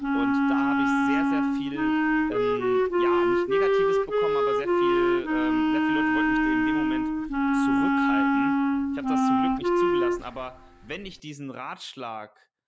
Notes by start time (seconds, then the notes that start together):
0.00 C#4
1.74 D#4
2.30 G#4
2.58 F#4
2.89 F4
3.47 G4
4.08 G#4
4.64 F4
5.22 D#4
7.29 C#4
9.01 C4
9.60 F4